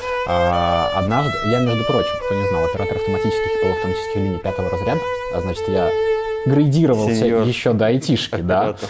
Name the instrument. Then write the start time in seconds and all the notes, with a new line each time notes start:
violin
0.00 B4
0.27 C5
0.52 D5
1.10 E5
1.66 D5
2.20 B4
2.76 A4
4.44 B4
5.55 A4